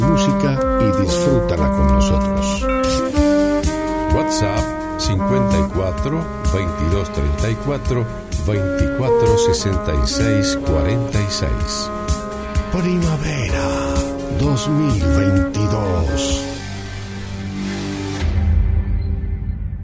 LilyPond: \new Staff \with { instrumentName = "bassoon" } { \time 4/4 \tempo 4 = 116 g4 c'4 f4 g4~ | g4 c'4 d'4 dis'4~ | dis'2 g4 gis4~ | gis1~ |
gis8 cis'4 ais4 gis4 cis'8~ | cis'8 cis4 gis2~ gis8~ | gis2 cis2 | gis4 cis'4 gis4 cis4 | }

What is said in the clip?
música y disfrútala con nosotros. WhatsApp 54 22 34 24 66 46. Primavera 2022.